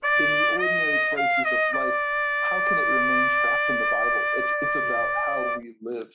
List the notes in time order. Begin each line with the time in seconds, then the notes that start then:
0.02 D5
0.58 D#5
1.16 F5
1.44 D#5
1.73 D5